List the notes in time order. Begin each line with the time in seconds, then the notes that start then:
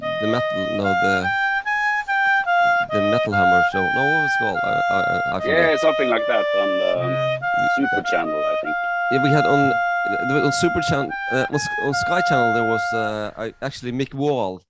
0.01 D#5
0.83 F5
1.22 G5
1.64 G#5
2.06 G5
2.45 F5
2.88 D#5
3.30 F5
3.71 G5
4.53 F5
5.38 D#5
6.15 D5
6.98 D#5
7.40 F5
7.81 F#5
8.03 F5
8.23 D#5
8.63 F5
11.08 G5
11.51 G#5
11.90 F5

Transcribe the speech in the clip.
the metal no the the metal hammer show no what was it called I I, I forget Yeah, something like that on the Mm. Super yeah. Channel, I think. yeah, we had on on Super Channel uh, on, on Sky Channel there was uh, I, actually Mick Wall